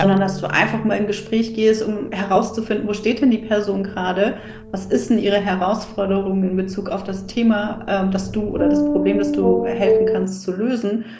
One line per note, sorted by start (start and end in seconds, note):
0.00 8.57 A3
8.58 9.41 D4
9.41 9.83 A#3
9.83 10.24 A3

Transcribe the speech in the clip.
sondern dass du einfach mal in Gespräch gehst, um herauszufinden, wo steht denn die Person gerade was ist denn Ihre Herausforderung in Bezug auf das Thema, ähm, das du oder das Problem, das du helfen kannst zu lösen?